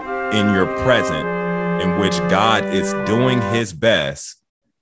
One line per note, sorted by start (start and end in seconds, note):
0.00 1.21 C4
0.00 1.20 G4
0.00 2.40 C5
0.00 0.62 F5
0.62 1.22 D#5
1.20 2.41 F3
1.20 2.40 G#4
1.20 3.61 D5
2.40 3.61 G3
2.40 3.00 G4
2.40 3.61 B4
3.02 3.61 F4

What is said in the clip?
in your present in which God is doing his best